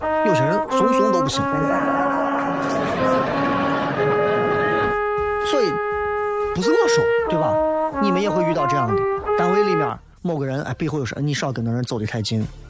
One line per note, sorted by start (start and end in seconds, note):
0.02 0.67 D#4
0.69 1.31 C4
1.31 2.95 C#4
2.95 3.28 C4
3.31 3.95 C#4
3.95 6.59 G#4
6.61 7.26 A#4
7.26 7.92 D#4
7.92 8.23 C#4
8.23 8.56 D#4
8.57 8.88 F4
8.88 9.21 G4
9.25 9.90 G#4